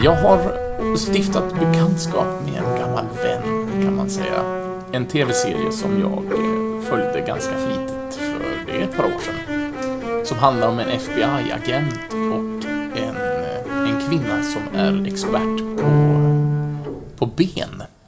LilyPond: \new Staff \with { instrumentName = "double bass" } { \time 4/4 \tempo 4 = 114 b4. a8 g8 fis8 e4 | fis4 b,4 b8 a8 g4 | fis2 b8 a8 g4 | a4 b4 c'4. d'8 |
e'8 c'8 f'8 e'8 d'8 c'8 ais8 dis'8 | b8 c'8 d'4 e'4 a4 | d'8 c'8 b4 cis'4 d'4 | g4 a4 d2 | }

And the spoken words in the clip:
jag har stiftat bekantskap med en gammal vän, kan man säga. En tv-serie som jag eh, följde ganska flitigt för det ett par år sedan. Som handlar om en FBI-agent och en, eh, en kvinna som är expert på, på ben.